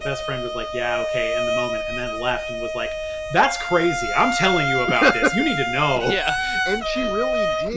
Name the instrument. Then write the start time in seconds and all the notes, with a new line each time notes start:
violin
0.00 D#5
3.42 F5
6.00 F#5
6.81 D#5